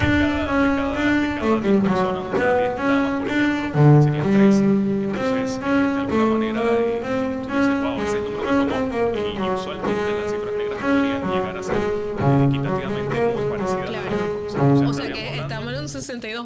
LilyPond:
\new Staff \with { instrumentName = "double bass" } { \time 4/4 \tempo 4 = 128 d'4 cis'4 d'4 a8 g8 | fis4 b4 cis'4 d'4 | d4 g2 c'4 | cis'4 a4 ais4 c'4 |
cis'4 gis4 cis'8 c'8 ais8 gis8 | fis4 gis2 cis'4 | fis4 gis4 cis4 fis8 gis8 | ais8 gis8 fis4 gis4 cis4 | }